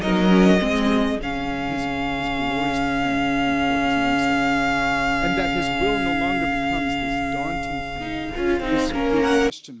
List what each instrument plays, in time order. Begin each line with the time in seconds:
0.00 cello F#3, viola D#4, violin A#4 D#5
0.29 viola C#4
0.59 cello G#3, viola C4, violin G#4
1.17 cello C#3, viola C#4, violin F5
8.00 viola D#4
8.35 cello C#4, viola F4
8.60 cello C4, viola D#4
8.91 cello A#3, viola C#4, violin A#4
9.21 violin F#5